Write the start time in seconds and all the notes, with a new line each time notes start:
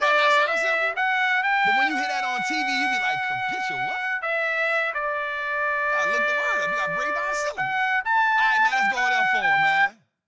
0.01 D5
0.47 E5
0.96 F#5
1.43 G5
1.90 F#5
4.22 E5
4.94 D5
7.57 F#5
8.04 A5
8.71 G5
8.96 F#5
9.41 G5